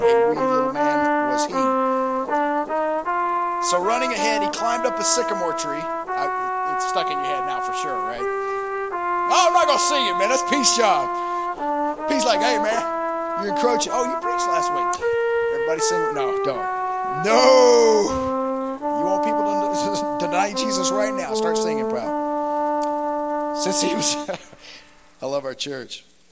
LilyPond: \new Staff \with { instrumentName = "trombone" } { \time 4/4 \tempo 4 = 79 ais8 c'8 d'4 c'4 d'8 dis'8 | f'4 e'8 d'8 e'2 | fis'2~ fis'8. g'4 f'16~ | f'2.~ f'16 d'8 dis'16~ |
dis'16 d'8 e'4 d'8 e'8 f'4 ais'16~ | ais'8. a'8 g'8 fis'4 d'4 c'16~ | c'8. d'2~ d'16 c'4 | a4 d'2. | }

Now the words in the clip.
A wee little man was he. So running ahead, he climbed up a sycamore tree I, it, it's stuck in your head now for sure, right? No, I'm not going to sing it, man. That's Pete's job. Pete's like, hey, man, you're encroaching. Oh, you preached last week. Everybody sing with, no, don't. No. You want people to deny Jesus right now? Start singing, pal. Since he was, I love our church.